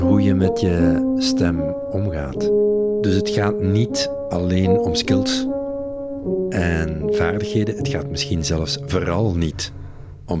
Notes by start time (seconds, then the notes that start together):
0.00 C4
0.42 A#3
0.78 C4
1.55 C#4
2.35 G#3
3.89 C#4
4.64 A#3
5.07 C4
5.46 C#4
6.24 F#3
7.00 G#3
7.79 C#3